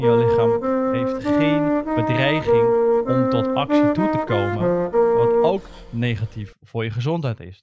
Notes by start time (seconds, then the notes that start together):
0.00 A#3
0.60 C4
1.23 D4
1.84 D#4
2.45 A#3
3.04 C4
3.68 D4
3.96 D#4
4.27 F4
4.59 F3
4.91 A#3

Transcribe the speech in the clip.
Jouw lichaam heeft geen bedreiging om tot actie toe te komen. Wat ook negatief voor je gezondheid is.